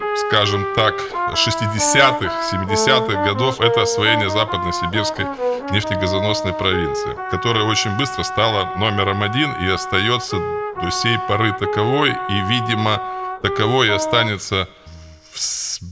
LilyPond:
\new Staff \with { instrumentName = "trombone" } { \time 4/4 \tempo 4 = 134 gis'4 g'4. f'8 e'4 | d'4 e'4 a4 d'8 c'8 | ais4 d'8 dis'8 f'4 dis'8 cis'8 | b8 cis'8 dis'2 gis'4 |
fis'1~ | fis'2. gis'4 | fis'2 gis'4 fis'4~ | fis'2 g'4 dis'4 | }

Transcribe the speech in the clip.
скажем так, 60-х, 70-х годов– это освоение Западно-Сибирской нефтегазоносной провинции, которая очень быстро стала номером один и остается до сей поры таковой, и, видимо, таковой и останется в